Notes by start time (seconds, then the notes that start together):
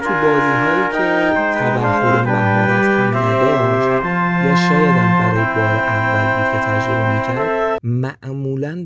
0.00 D4 F4 A#4 G#5
0.91 D#4 G5
1.35 G#3 C5
1.54 B4
1.79 D4 C5 F5
2.01 C4
2.24 G3 D4 B4 G5
2.69 G4
3.12 C4 C5 E5
3.57 C3
4.02 F3 F4 A5
5.35 C4 E4 G5
7.35 A4 E5